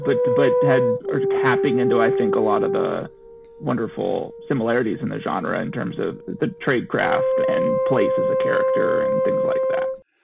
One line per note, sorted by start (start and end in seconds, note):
0.00 1.00 B4
1.03 3.01 G4
3.01 7.00 A#4
7.00 10.00 C5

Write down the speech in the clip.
but but had are tapping into I think a lot of the wonderful similarities in the genre in terms of the trade craft and place as a character and things like that.